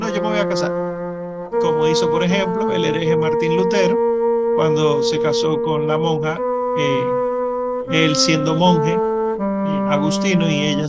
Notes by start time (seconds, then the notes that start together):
0.00 F3
1.50 A#3
2.28 A3
3.02 A#3
6.34 B3
7.85 C4
8.64 A3
9.38 G3